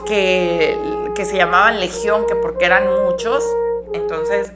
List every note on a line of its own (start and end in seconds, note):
0.00 1.90 G#4
1.93 2.54 A#4
2.54 3.18 C5
3.18 3.82 A#4
3.86 4.13 G#4
4.13 4.45 A#4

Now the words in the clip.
que, que, se llamaban Legión, que porque eran muchos. Entonces,